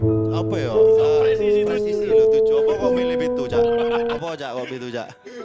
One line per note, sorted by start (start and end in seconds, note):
0.00 0.69 A2
0.72 1.37 A3
1.37 2.07 G#3
2.08 2.78 A3
2.81 3.51 B3
3.51 4.19 A#3